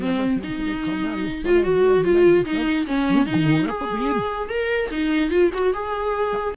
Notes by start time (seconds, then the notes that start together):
0.00 C4
0.43 D#4
1.45 F4
1.63 F#4
2.03 F4
2.45 D#4
2.87 C#4
3.26 D#4
3.68 G#4
4.49 A#4
4.91 D#4
5.30 F4
5.53 F#4
5.73 G#4